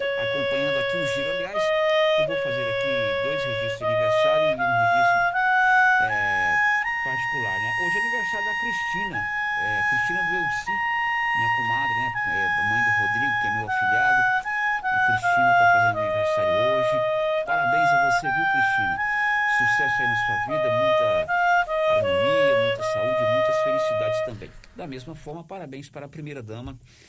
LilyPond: \new Staff \with { instrumentName = "clarinet" } { \time 4/4 \tempo 4 = 79 cis''2 dis''4 cis''4~ | cis''4 dis''4 f''4 fis''4 | gis''4 ais''2. | gis''2 ais''2 |
gis''2 fis''4 gis''8 fis''8 | f''4 dis''2 f''4 | g''4 gis''2 dis''4 | f''8 dis''8 cis''4 dis''2 | }